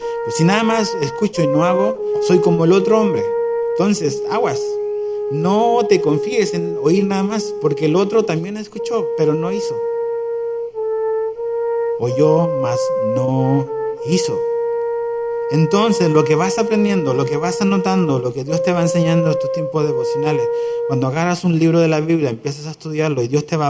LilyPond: \new Staff \with { instrumentName = "horn" } { \time 4/4 \tempo 4 = 91 ais'2 c''4 gis'4 | ais'2 gis'2~ | gis'1~ | gis'4~ gis'16 ais'2~ ais'8.~ |
ais'16 a'4 ais'4 c''4.~ c''16~ | c''16 ais'8 a'8 ais'2~ ais'8.~ | ais'1 | c''2 ais'2 | }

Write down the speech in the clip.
Pues si nada más escucho y no hago, soy como el otro hombre. Entonces, aguas. No te confíes en oír nada más, porque el otro también escuchó, pero no hizo. Oyó, mas no hizo. Entonces, lo que vas aprendiendo, lo que vas anotando, lo que Dios te va enseñando en tus tiempos devocionales, cuando agarras un libro de la Biblia, empiezas a estudiarlo y Dios te va a